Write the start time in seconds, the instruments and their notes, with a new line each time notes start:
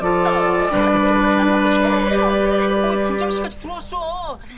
0.00 bassoon F3, clarinet F4, oboe A4, flute D5
0.69 bassoon G3, clarinet D4, oboe B4
2.09 clarinet G4